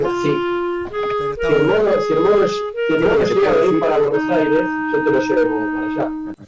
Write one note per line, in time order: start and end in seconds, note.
0.02 0.89 F4
0.89 1.35 G#4
1.36 1.82 A#4
1.83 2.73 G#4
2.73 3.19 A#4
3.20 4.09 G#4
4.09 6.34 D#4